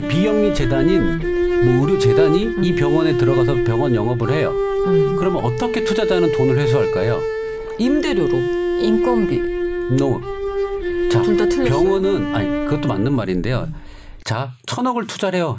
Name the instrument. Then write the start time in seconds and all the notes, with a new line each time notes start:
viola
0.00 D4
0.59 E4
1.22 F4
1.82 G4
2.42 F4
4.22 G4
5.39 A4
7.83 F4
10.22 G4
10.81 F4
12.01 D4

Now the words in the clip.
네, 비영리 재단인 음. 뭐 의료 재단이 음. 이 병원에 들어가서 병원 영업을 해요. 음. 그러면 어떻게 투자자는 돈을 회수할까요? 임대료로. 인건비. No. 자, 둘다 틀렸어요. 병원은 아니 그것도 맞는 말인데요. 자, 천억을 투자를 해요.